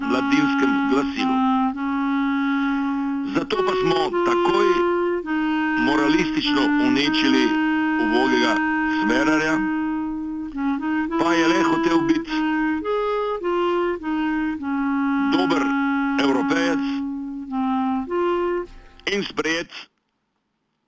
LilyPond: \new Staff \with { instrumentName = "clarinet" } { \time 4/4 \tempo 4 = 103 cis'2 c'4 cis'4~ | cis'2 fis'4 f'4~ | f'4 dis'2 d'4 | dis'1~ |
dis'2 cis'8 dis'8 e'4~ | e'4 dis'4 gis'4 f'4 | dis'4 cis'2.~ | cis'2 c'4 f'4 | }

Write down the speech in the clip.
mladinskem glasilu. Zato pa smo takoj moralistično uničili ubogega Cmerarja, pa je le hotel biti dober evropejec in sprejet,